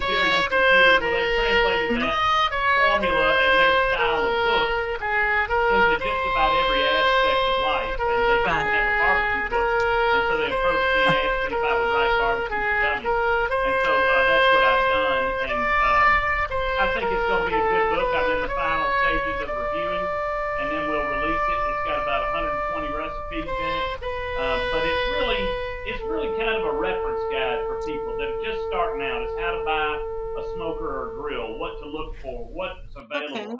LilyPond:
\new Staff \with { instrumentName = "oboe" } { \time 4/4 \tempo 4 = 60 cis''8 c''8 ais'4 dis''8 cis''8 c''4 | ais'4 gis'8 ais'8 c''2 | ais'8 gis'4 ais'4 c''4 ais'8~ | ais'8 gis'8 ais'8 c''2 d''8~ |
d''8 c''8 ais'8 a'8 b'8 cis''4 d''8~ | d''2.~ d''8 c''8 | b'2 a'2~ | a'1 | }